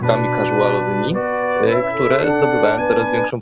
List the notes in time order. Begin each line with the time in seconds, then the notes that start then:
0.00 B2 D4 F#4 B4
1.10 B3 F#4 B4 D5
1.64 C#4 E4 E5
1.91 A4
2.20 D4 F#5
2.77 B3 B4 G#5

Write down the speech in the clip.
grami casualowymi, które zdobywają coraz większą